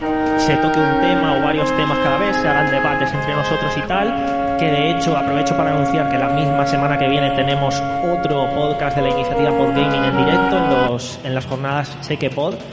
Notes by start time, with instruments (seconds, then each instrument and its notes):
0.00 clarinet D#4, bassoon D#4, oboe A#4, flute G5
0.77 bassoon C#4
1.54 bassoon C4, oboe C5, flute G#5
2.32 oboe G#4
3.11 bassoon G#3, clarinet G#4, oboe C5
3.87 bassoon C#4, oboe C#5, flute F5
8.95 bassoon B3
9.31 bassoon A#3, clarinet C#4
9.73 bassoon G#3, oboe B4
10.10 bassoon F#3, oboe A#4, flute F#5
10.53 bassoon G#3, oboe B4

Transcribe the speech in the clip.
se toque un tema o varios temas cada vez, se hagan debates entre nosotros y tal, que de hecho aprovecho para anunciar que la misma semana que viene tenemos otro podcast de la iniciativa Podgaming en directo en los en las jornadas Seque Pod